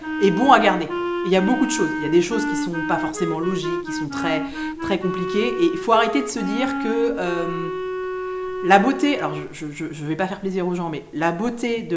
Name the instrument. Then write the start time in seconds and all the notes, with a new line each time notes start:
clarinet
0.01 D#4
0.86 F4
1.36 D#4
2.27 D4
2.70 D#4
3.13 G#4
3.39 F#4
3.60 F4
3.83 D#4
4.06 C#4
4.51 D#4
4.76 E4
4.98 F#4
5.87 G#4
6.32 C#4
7.22 F#4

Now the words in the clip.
est bon à garder. Il y a beaucoup de choses. Il y a des choses qui sont pas forcément logiques, qui sont très, très compliquées. Et il faut arrêter de se dire que euh, la beauté, alors je ne vais pas faire plaisir aux gens, mais la beauté de